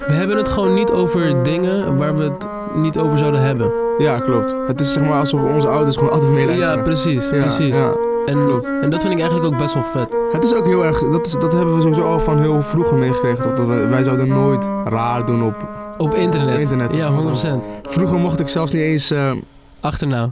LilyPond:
\new Staff \with { instrumentName = "bassoon" } { \time 4/4 \tempo 4 = 101 cis'8 c'8 ais4 f4 fis4 | gis4 a4 ais4 c'4 | cis'4 a4 ais4 c'4 | cis'4 ais4 b8 cis'8 dis'8 b8 |
e'4 ais2 b4 | a4 gis8 ais8 b8 c'8 cis'4 | g4 gis2 a4 | gis4 gis,4 cis2 | }